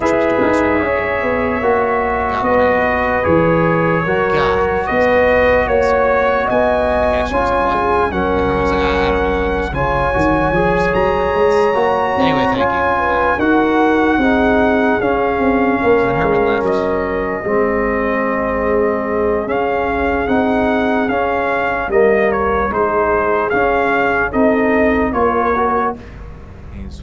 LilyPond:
<<
  \new Staff \with { instrumentName = "trumpet" } { \time 4/4 \tempo 4 = 74 e''2. dis''4 | cis''2 dis''4 cis''4 | gis''2 fis''2 | gis''4. ais''2 gis''8~ |
gis''8 fis''2 f''4.~ | f''8 dis''2.~ dis''8 | f''4 fis''4 f''4 dis''8 cis''8 | c''4 f''4 dis''4 cis''4 | }
  \new Staff \with { instrumentName = "horn" } { \time 4/4 b'4 cis''2 b'4~ | b'4 ais'4 b'4 cis''4 | dis''4 cis''8 gis'8 ais'2 | cis''1 |
b'8 ais'4 gis'2 ais'8~ | ais'4. gis'2~ gis'8~ | gis'2. ais'4 | gis'2 a'4 ais'4 | }
  \new Staff \with { instrumentName = "trombone" } { \time 4/4 gis'2 fis'2 | gis'4 fis'2.~ | fis'4 f'4 cis'2 | f'8 fis'8 gis'4. fis'4 f'8~ |
f'8 fis'4 dis'4 cis'4.~ | cis'4. c'2~ c'8 | cis'4 dis'4 cis'4 ais4 | dis'4 cis'4 dis'4 f'8 fis'8 | }
  \new Staff \with { instrumentName = "tuba" } { \time 4/4 e'8 dis'8 cis'8 b8 ais4 b4 | e4 fis4 b4 ais4 | b4 cis'4 fis2 | cis8 dis8 f8 fis8 gis8 ais8 c'8 cis'8~ |
cis'8 dis'4 c'4 cis'8 c'8 ais8 | gis8 fis4 gis2~ gis8 | cis'4 c'4 cis'4 g4 | gis4 cis'4 c'4 ais4 | }
>>